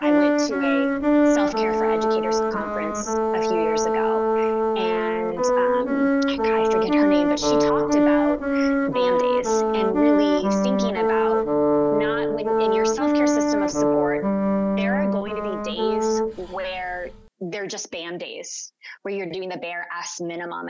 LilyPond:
\new Staff \with { instrumentName = "bassoon" } { \time 4/4 \tempo 4 = 118 d'4 cis'4 d'4 a4~ | a4 gis4 a2~ | a2~ a8 b4 cis'8~ | cis'8 a4 d'4 d4 d'8~ |
d'8 cis'4 b4 a4 d'8~ | d'8 g4 a4 d4.~ | d8 a4 d'4. d4 | g2 gis4 a4 | }